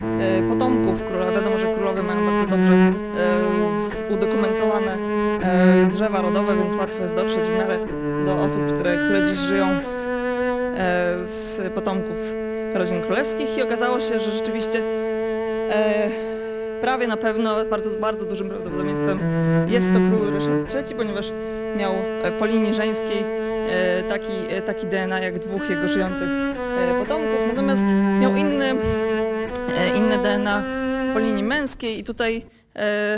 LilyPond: \new Staff \with { instrumentName = "cello" } { \time 4/4 \tempo 4 = 61 a,4 a4 gis8 fis8 gis4 | a4 gis8 fis8 gis4 a4 | d4 d'8 cis'8 b4 a4~ | a1~ |
a2. d8 e8 | fis8 d8 a2.~ | a2 d'8 cis'8 b8 a8 | g4 a4 b4 c'4 | }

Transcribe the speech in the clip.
e, potomków króla. Wiadomo, że królowie mają bardzo dobrze e, udokumentowane drzewa rodowe, więc łatwo jest dotrzeć w miarę do osób, które, które dziś żyją z potomków rodzin królewskich i okazało się, że rzeczywiście prawie na pewno z bardzo, bardzo dużym prawdopodobieństwem jest to król Ryszard III, ponieważ miał e, po linii żeńskiej e, taki, e, taki DNA jak dwóch jego żyjących potomków, natomiast miał inny, inne DNA po linii męskiej i tutaj